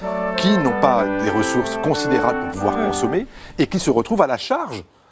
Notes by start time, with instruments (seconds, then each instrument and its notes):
0.00 bassoon F#3, clarinet A3, oboe A4, flute D5
0.33 flute C5
0.63 bassoon G3, clarinet B3, flute B4
0.94 clarinet D4, oboe G4
1.26 bassoon C3, clarinet E4, flute A4
1.59 clarinet A3
1.89 bassoon D3, clarinet D4, oboe F#4
2.23 clarinet C4
2.53 bassoon G2, clarinet B3, oboe D4, flute G4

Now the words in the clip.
qui n'ont pas des ressources considérables pour pouvoir mm. consommer et qui se retrouvent à la charge